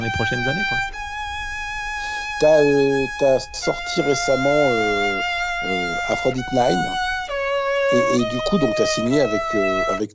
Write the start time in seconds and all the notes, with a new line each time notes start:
0.00 G5
0.93 G#5
3.61 F5
6.37 F#5
7.28 C#5
8.18 D#5
9.10 E5